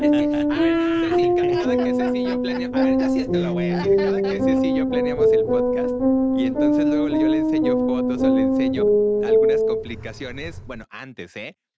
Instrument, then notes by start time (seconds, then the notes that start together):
tuba
0.00 D4
0.55 E4
1.10 F4
1.63 B3
2.73 C4
3.28 F3
3.83 G3
4.38 C4
4.89 B3
5.17 A3
5.47 B3
6.00 C4
6.55 D4
7.11 D#4
7.62 B3
8.19 C4
8.75 G#3
9.26 A3